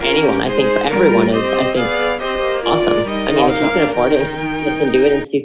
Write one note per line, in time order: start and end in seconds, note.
0.00 0.42 A#3
0.00 0.44 C#4
0.00 0.20 F4
0.00 0.44 A#4
0.22 0.44 G4
0.44 0.88 G#3
0.44 1.09 D#4
0.44 0.88 G#4
0.44 0.86 C5
0.86 1.33 G3
0.86 1.30 A#4
0.86 1.32 A#4
1.09 1.30 F4
1.30 1.77 C4
1.30 1.74 G4
1.30 1.76 C5
1.30 1.75 D#5
1.75 2.21 B3
1.75 2.19 G#4
1.75 2.19 D5
1.75 2.18 F5
2.18 2.37 C4
2.18 2.61 G4
2.18 2.63 C5
2.18 2.62 D#5
2.37 2.81 A#3
2.61 3.05 F4
2.61 5.25 A#4
2.61 3.07 D5
2.86 3.04 G#3
3.04 3.26 G3
3.04 3.72 D#4
3.04 3.49 D#5
3.29 3.50 D#3
3.49 3.94 A#3
3.49 3.93 F5
3.72 3.94 D4
3.93 4.83 D#3
3.93 5.25 D#4
3.93 5.24 G5
4.83 5.25 D#4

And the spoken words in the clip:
anyone i think for everyone is i think awesome i mean awesome. if you can afford it and can do it and see